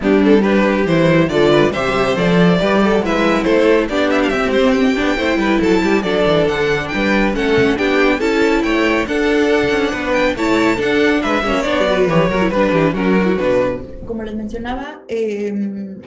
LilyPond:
<<
  \new Staff \with { instrumentName = "violin" } { \time 4/4 \tempo 4 = 139 g'8 a'8 b'4 c''4 d''4 | e''4 d''2 e''4 | c''4 d''8 e''16 f''16 e''8 c''8 g''4~ | g''4 a''4 d''4 fis''4 |
g''4 fis''4 g''4 a''4 | g''4 fis''2~ fis''8 g''8 | a''4 fis''4 e''4 d''4 | cis''4 b'4 ais'4 b'4 | }
  \new Staff \with { instrumentName = "violin" } { \time 4/4 d'4 g'2 a'8 b'8 | c''2 b'8 a'8 b'4 | a'4 g'2. | c''8 b'8 a'8 g'8 a'2 |
b'4 a'4 g'4 a'4 | cis''4 a'2 b'4 | cis''4 a'4 b'8 cis''4 b'8~ | b'8 ais'8 b'8 g'8 fis'2 | }
  \new Staff \with { instrumentName = "viola" } { \time 4/4 b8 c'8 d'4 e'4 f'4 | g'4 a'4 g'4 e'4~ | e'4 d'4 c'4. d'8 | e'2 d'2~ |
d'4 cis'4 d'4 e'4~ | e'4 d'2. | e'4 d'4. cis'8 d'8 fis'8 | g'8 fis'16 e'16 d'4 cis'8 d'16 e'16 d'4 | }
  \new Staff \with { instrumentName = "cello" } { \time 4/4 g2 e4 d4 | c4 f4 g4 gis4 | a4 b4 c'4. b8 | a8 g8 fis8 g8 fis8 e8 d4 |
g4 a4 b4 cis'4 | a4 d'4. cis'8 b4 | a4 d'4 gis8 ais8 b4 | e8 fis8 g8 e8 fis4 b,4 | }
>>